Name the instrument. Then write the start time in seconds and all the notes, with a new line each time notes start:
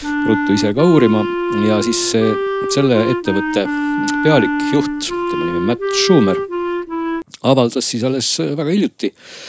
clarinet
0.02 D4
0.75 F4
2.17 G4
2.91 F4
3.22 D#4
3.61 D4
5.06 F4
5.78 G4
6.48 F4
6.86 E4